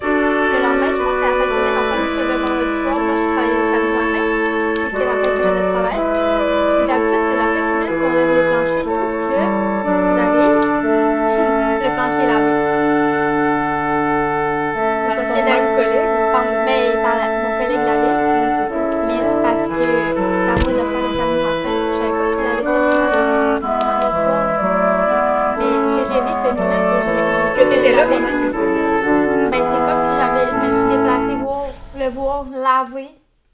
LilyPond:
<<
  \new Staff \with { instrumentName = "flute" } { \time 4/4 \tempo 4 = 61 d''2. cis''4~ | cis''4 d''4 e''8 d''8 cis''4 | b'4 cis''4 d''4 e''4 | fis''2. e''4~ |
e''2 fis''4 e''4 | b'2 cis''4 d''4 | e''4 d''4 cis''4 d''8 cis''8 | b'4 a'8 fis'8 gis'4 a'4 | }
  \new Staff \with { instrumentName = "oboe" } { \time 4/4 a'4 b'2 a'4~ | a'2 b'4 a'4 | gis'4 a'2.~ | a'1~ |
a'1 | gis'8 a'8 b'4. a'16 gis'16 fis'4 | e'2. a'4~ | a'8 gis'8 a'4 e'2 | }
  \new Staff \with { instrumentName = "clarinet" } { \time 4/4 fis'2 e'2~ | e'4 fis'4 e'2~ | e'2 d'4. cis'8 | d'2. cis'4~ |
cis'2 d'4 e'4~ | e'2. d'8 cis'8 | b8 gis8 a8 b8 cis'8 b8 a4 | fis'8 e'16 d'16 e'8 d'16 cis'16 b4 cis'4 | }
  \new Staff \with { instrumentName = "bassoon" } { \time 4/4 d'8 cis'8 b8 a8 gis4 a4~ | a4 gis8 fis8 gis4 a4 | e4 a8 g8 fis8 d8 a4 | d2. a4~ |
a2 d4 cis8 d8 | e8 fis8 gis8 e8 a4 b8 a8 | gis8 e8 fis8 gis8 a8 gis8 fis8 e8 | d8 b,8 cis8 d8 e4 a,4 | }
>>